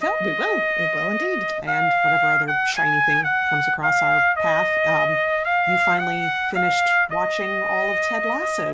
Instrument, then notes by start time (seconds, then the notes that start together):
trumpet
0.00 D#5
1.66 F5
2.47 F#5
2.75 G#5
3.23 F#5
3.82 F5
4.36 D#5
5.44 F5
5.98 F#5
6.54 F5
7.10 D#5